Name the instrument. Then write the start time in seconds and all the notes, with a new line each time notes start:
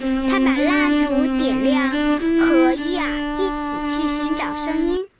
viola
0.00 C4
0.55 D4
1.10 C4
1.91 D4
2.20 E4
2.77 D4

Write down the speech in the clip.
他把蜡烛点亮，和伊尔一起去寻找声音。